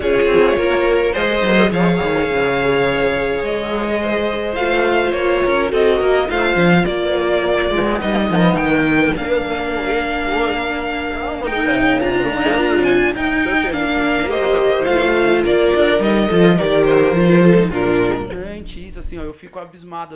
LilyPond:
<<
  \new Staff \with { instrumentName = "violin" } { \time 4/4 \tempo 4 = 105 cis''2 dis''4 f''4~ | f''2 dis''2 | f''4 cis''4 dis''4 f''4 | d''2 dis''4 g''4 |
f''1 | g''4 ais''4. gis''8 g''4 | f''4 dis''4 f''4 d''4 | dis''4 d''8 c''4. ais'4 | }
  \new Staff \with { instrumentName = "violin" } { \time 4/4 gis'4 ais'4 c''4 cis''4~ | cis''2. c''4~ | c''4. ais'8 a'8 ais'8 c''4 | ais'1~ |
ais'1~ | ais'1~ | ais'4 c''2 ais'4~ | ais'8 a'8 ais'4. a'8 f'4 | }
  \new Staff \with { instrumentName = "viola" } { \time 4/4 f'2 gis'2~ | gis'1 | f'2 fis'4 f'4~ | f'2 dis'2 |
d'1 | dis'4 f'8 dis'8 f'4 dis'4 | d'4 g'4 f'2 | dis'8 f'8 g'4 f'8. dis'16 d'4 | }
  \new Staff \with { instrumentName = "cello" } { \time 4/4 cis'8 c'8 ais4 gis8 fis8 f8 dis8 | cis2 gis2 | a4 ais8 cis'8 c'8 ais8 a8 f8 | ais4. gis8 g8 f8 dis4 |
ais1 | dis'4 d'2 dis'4 | ais2 a4 ais8 d'8 | g8 f8 dis4 f4 ais,4 | }
>>